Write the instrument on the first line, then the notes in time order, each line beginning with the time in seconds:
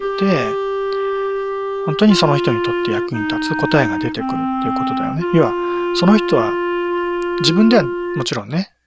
clarinet
0.00 G4
2.07 F4
3.10 D#4
4.16 C4
5.17 F4